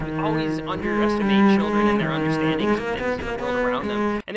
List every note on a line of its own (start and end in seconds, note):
0.00 0.77 D#3
0.81 1.21 G#3
1.21 1.61 G3
1.61 2.00 G#3
2.00 2.60 D#3
2.60 2.78 G#3
2.78 2.98 A#3
2.98 3.18 B3
3.21 3.38 A#3
3.38 3.78 B3
3.82 4.21 G#3